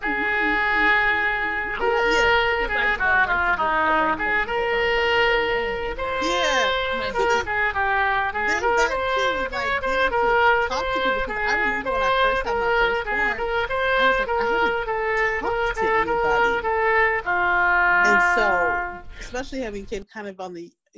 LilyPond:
\new Staff \with { instrumentName = "oboe" } { \time 4/4 \tempo 4 = 101 gis'2. ais'4~ | ais'8 gis'8 fis'8 f'8 dis'4 gis'8 ais'8~ | ais'2 c''2 | ais'8 gis'8 g'4 gis'8 ais'8 c''4 |
cis''8 c''8 ais'4 c''4 gis'4 | c''4 ais'4 gis'8 ais'8 c''4 | ais'4 a'4 ais'8 a'8 ais'4 | a'4 f'2. | }